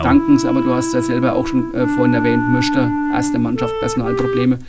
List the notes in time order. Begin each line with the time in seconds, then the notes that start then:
0.00 E4
1.75 D4
3.54 A4
4.02 G4